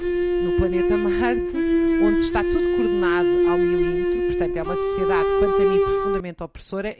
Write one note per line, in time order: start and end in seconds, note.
0.00 1.54 F4
1.54 2.31 E4
2.31 4.64 F4
4.64 6.20 G4